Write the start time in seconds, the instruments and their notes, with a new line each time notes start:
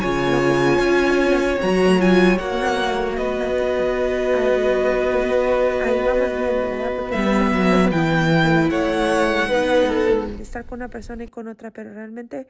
0.00 cello C#3, viola F4, violin C#5 G#5
0.78 cello C#4
1.60 cello F#3, viola F#4, violin A#5
1.98 viola F4, violin G#5
2.38 cello A#3, viola F#4, violin F#5
3.16 cello B3, violin B4 D#5
7.11 cello G3, viola B3, violin E5
7.51 cello F#3
7.90 cello E3, viola E4, violin G5
8.69 cello A3, violin C#5 F#5
9.48 cello B3, viola D#4, violin B4
9.87 violin A4